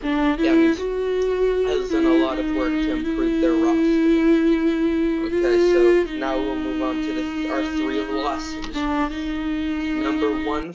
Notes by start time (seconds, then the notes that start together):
0.02 D4
0.38 E4
0.77 F#4
1.90 E4
2.30 D#4
3.04 E4
5.31 F4
6.05 D#4
8.73 D4
9.10 D#4